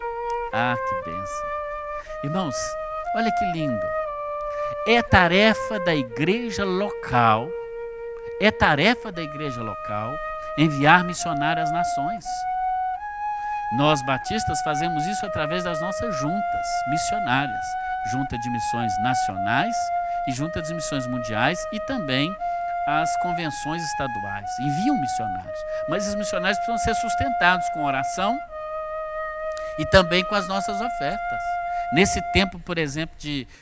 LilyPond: \new Staff \with { instrumentName = "flute" } { \time 4/4 \tempo 4 = 59 ais'8 c''8 d''4 dis''4 f''8 dis''8 | d''4 c''4 ais'2~ | ais'4 dis''2 f''4 | fis''8. gis''4~ gis''16 fis''4 dis''4 |
f''4 fis''4 gis''8 fis''8 f''4 | dis''2 f''4 gis''4 | fis''4 dis''4 f''2 | dis''2 f''2 | }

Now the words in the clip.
Ah, que bênção. Irmãos, olha que lindo. É tarefa da igreja local, é tarefa da igreja local enviar missionários às nações. Nós batistas fazemos isso através das nossas juntas missionárias, junta de missões nacionais e junta de missões mundiais e também as convenções estaduais. Enviam missionários, mas esses missionários precisam ser sustentados com oração e também com as nossas ofertas. Nesse tempo, por exemplo, de